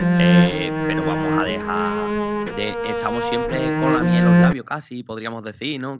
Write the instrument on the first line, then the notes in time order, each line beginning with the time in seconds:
cello
0.00 F3
0.50 D#3
1.46 G#3
2.49 A#3
3.51 D#3
4.00 F3